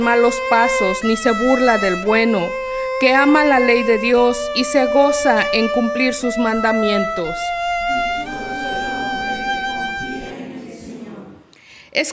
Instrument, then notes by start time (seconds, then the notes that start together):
violin
0.00 C5
1.01 E5
2.06 C5
4.14 D5
6.23 E5
7.24 F5
8.25 G5